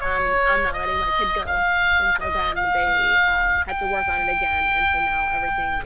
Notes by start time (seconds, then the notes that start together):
0.00 C#5
0.73 D#5
1.46 F5
2.19 D#5
2.55 F5
3.68 G5